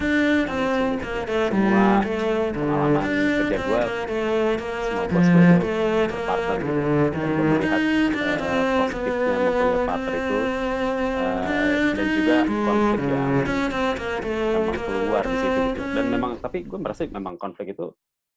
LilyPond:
\new Staff \with { instrumentName = "cello" } { \time 4/4 \tempo 4 = 118 d'4 c'4 ais8 a8 g4 | a4 d4 d'4 c'8 ais8 | a4 ais4 f4 a4 | ais4 d4 dis4 dis'4 |
d'8 c'4 b2 c'8~ | c'2~ c'8 d'4 dis'8~ | dis'8 gis4 cis4 cis'8 c'8 ais8 | a4 ais4 c'4 cis'4 | }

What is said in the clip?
yang sulit gitu ya. Semua pengalaman kerja gue, semua bos gue itu berpartner gitu. Dan gue melihat eh, positifnya mempunyai partner itu eh, Hmm. dan juga konflik yang memang keluar di situ gitu. Dan memang tapi gue merasa memang konflik itu